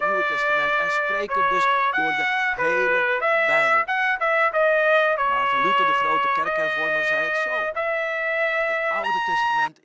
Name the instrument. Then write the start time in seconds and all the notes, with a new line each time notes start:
trumpet
0.00 D5
1.28 C#5
1.92 F#5
2.57 B4
3.21 E5
3.87 F#5
4.20 E5
4.52 D#5
5.17 C#5
6.44 D#5
7.75 E5
9.03 A#5